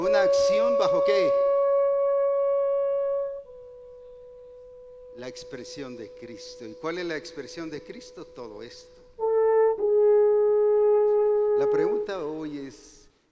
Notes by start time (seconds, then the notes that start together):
0.00 C#5
3.45 B4
9.19 A4
9.78 G#4